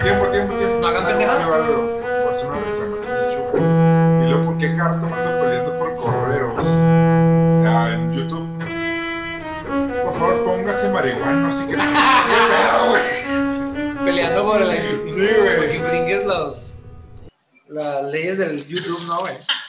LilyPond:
\new Staff \with { instrumentName = "double bass" } { \time 4/4 \tempo 4 = 118 b4 ais4 b4 ais4 | b4 gis4 b4 e4~ | e2 b2 | b,4 e2.~ |
e4 e'4. dis'8 cis'8 b8 | ais4 b4 cis'4 d'4 | ais4 b4 cis'4 d'8 cis'8 | b8 a8 gis4 ais4 b4 | }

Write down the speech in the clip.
Tiempo, tiempo, tiempo. No hagan Ah, pendejadas. vale, vale, pues, voy a hacer una reclamación en Lechuga. Y luego, ¿por qué cada rato me ando peleando por correos ah, en YouTube? Por favor, pónganse marihuana, así que... ¿Qué pedo, güey? Peleando por el... Sí, Porque güey. infringues los... Las leyes del YouTube, ¿no, güey?